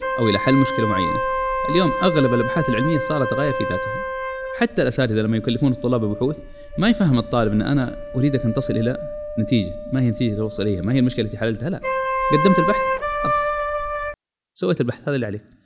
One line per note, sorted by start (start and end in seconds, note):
0.00 4.62 C5
4.62 11.83 D5
11.83 12.98 C5
13.00 14.14 D5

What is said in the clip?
أو إلى حل مشكلة معينة. اليوم أغلب الأبحاث العلمية صارت غاية في ذاتها. حتى الأساتذة لما يكلفون الطلاب ببحوث ما يفهم الطالب أن أنا أريدك أن تصل إلى نتيجة، ما هي النتيجه توصل إليها؟ ما هي المشكلة التي حللتها؟ لا. قدمت البحث خلاص. سويت البحث هذا اللي عليك.